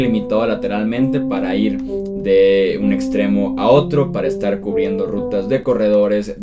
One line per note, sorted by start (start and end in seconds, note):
0.00 0.94 B3
0.94 1.87 C4
1.87 2.80 G3
2.80 3.73 C4
3.73 4.20 F3
4.20 4.67 G3
4.68 5.15 A3
5.16 5.62 B3